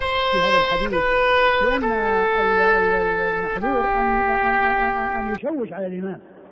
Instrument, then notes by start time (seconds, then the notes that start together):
oboe
0.00 C5
0.91 B4
1.82 A4
3.61 G4